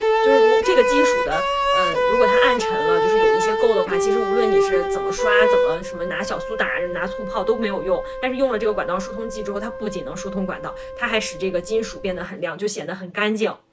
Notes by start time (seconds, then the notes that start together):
0.00 A4
0.62 B4
1.31 C#5
1.94 B4
2.58 A4
3.89 G4
5.17 B4
5.82 C5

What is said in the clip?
就是如这个金属的，呃，如果它暗沉了，就是有一些垢的话，其实无论你是怎么刷，怎么什么拿小苏打、拿醋泡都没有用。但是用了这个管道疏通剂之后，它不仅能疏通管道，它还使这个金属变得很亮，就显得很干净。